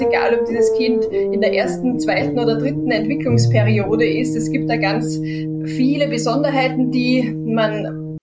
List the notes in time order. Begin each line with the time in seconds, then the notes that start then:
0.00 A#3
0.55 A3
1.11 G3
1.63 F3
1.89 D#3
2.18 D3
2.72 D#3
3.28 A#2
3.84 D#3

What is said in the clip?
egal, ob dieses Kind in der ersten, zweiten oder dritten Entwicklungsperiode ist. Es gibt da ganz viele Besonderheiten, die man